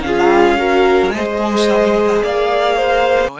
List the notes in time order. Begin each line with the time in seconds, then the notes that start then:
0.00 C#4 F4 G#4 F5
0.57 F#4 A#4
1.13 G#3 G#4 C5 D#5
2.22 A#3 D5 F5
2.76 C5